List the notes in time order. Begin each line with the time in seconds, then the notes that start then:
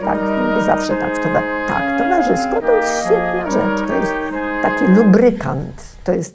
0.00 G3 D#4 A#4 D#5
0.88 G#3 G#4 C5
1.73 C#3 C#4 F5
2.18 C4
2.59 D#3 A#3 G4 D#5
3.03 F3 G#4
3.44 G3 D#4 A#4 C#5
3.87 D#3 G4
4.29 G#3 G#4 C5